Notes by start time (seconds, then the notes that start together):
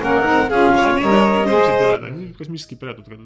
0.00 A#3 C#4 A#4 F#5
0.22 C4 D#4
0.49 C#4 F4 G#4 F5
0.75 C#5
1.01 G3 A#4 D#5
1.46 G#3 G#4 C5